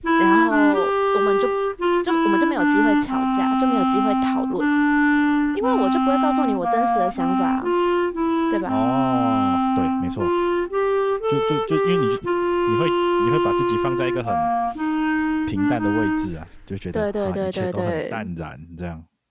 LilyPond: \new Staff \with { instrumentName = "clarinet" } { \time 4/4 \tempo 4 = 118 e'4 d'8 g'2 f'8 | e'4 d'4 c'2~ | c'4 d'2 c'4~ | c'4 ais4 c'4 f'4 |
e'4 c'2. | f'4 g'4 a'4 g'4 | f'1 | ais4 dis'4. d'8 dis'4 | }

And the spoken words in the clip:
然后我们就就我们就没有机会吵架，就没有机会讨论。因为我就不会告诉你我真实的想法，对吧？哦，对，没错，就就就因为你你会你会把自己放在一个很平淡的位置啊，就觉得对对对对对，淡然这样。